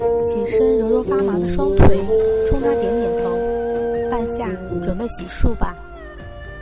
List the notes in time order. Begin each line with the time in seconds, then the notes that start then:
0.00 A#3
0.50 A3
1.06 G3
1.32 F3
1.57 G3
2.06 A3
2.61 A#3
4.43 F#3
4.70 F3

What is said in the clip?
起身揉揉发麻的双腿，冲他点点头。半夏，准备洗漱吧。